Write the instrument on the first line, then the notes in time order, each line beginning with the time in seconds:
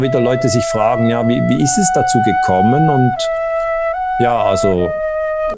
flute
0.00 E5
1.58 F#5
3.15 E5
3.93 F#5
4.34 E5
4.77 D#5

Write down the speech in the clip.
wieder Leute sich fragen, ja, wie, wie ist es dazu gekommen? Und ja, also